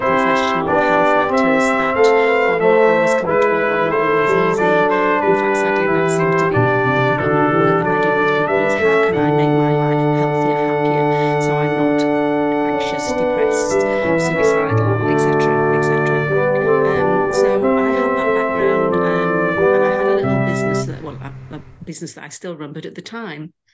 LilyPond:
<<
  \new Staff \with { instrumentName = "trumpet" } { \time 4/4 \tempo 4 = 92 c''4 d''4 e''4 f''4 | e''4 b'4 c''4 d''8 c''8 | b'4. c''8 d''4 a'4 | d''4 e''4 fis''2~ |
fis''1~ | fis''4 e''4. d''4.~ | d''2. e''4~ | e''4 d''2 e''4 | }
  \new Staff \with { instrumentName = "horn" } { \time 4/4 g'2. a'8 b'8 | c''4 b'4 a'2 | g'2. fis'8 g'8 | a'4 b'8 a'2~ a'8~ |
a'1 | b'2~ b'8 a'16 g'16 fis'4~ | fis'4 g'2. | a'2 g'2 | }
  \new Staff \with { instrumentName = "trombone" } { \time 4/4 e'4 d'4 c'2 | a4 e'2 d'4~ | d'4 e'4 d'2~ | d'4. cis'8 d'2~ |
d'1~ | d'4. cis'16 b16 cis'4 a4~ | a4 b8 c'8 d'8 b8 c'4~ | c'2 b4 g4 | }
  \new Staff \with { instrumentName = "tuba" } { \time 4/4 c'4 b4 c'4 a4~ | a4 gis4 a8 g8 fis4 | g4 e4 b,8 c8 d8 e8 | fis4 g8 a8 d2~ |
d2 d'4. cis'8 | b8 a8 g8 e8 a8 a,8 d4~ | d4 g8 a8 b8 g8 c'8 b8 | a8 g8 f4 g4 c4 | }
>>